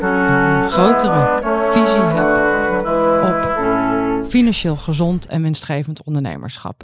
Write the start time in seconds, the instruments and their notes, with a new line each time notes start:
0.00 bassoon F#3, clarinet C#4, oboe F#4, flute A4
0.70 bassoon G#3, clarinet B3, oboe E4, flute B4
1.05 oboe D4
1.41 clarinet A3, bassoon A3, oboe C#4, flute C#5
2.10 bassoon D3, flute B4
2.16 oboe F#4
2.47 clarinet G#3
2.68 clarinet F#3
2.82 bassoon E3, clarinet G#3, oboe E4
3.55 bassoon A2, clarinet C#4, flute A4